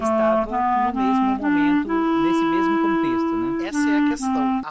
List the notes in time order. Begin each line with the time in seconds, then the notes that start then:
0.00 A3
0.49 B3
0.92 C4
1.39 D4
1.85 E4
3.70 D4
4.18 C4